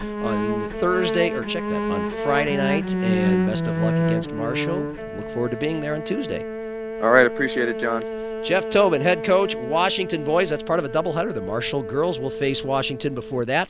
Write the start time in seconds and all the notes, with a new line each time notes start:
0.00 G#3
0.72 A3
1.44 G#3
2.11 A3
2.49 G3
2.81 F#3
3.53 E3
4.24 D3
4.96 A3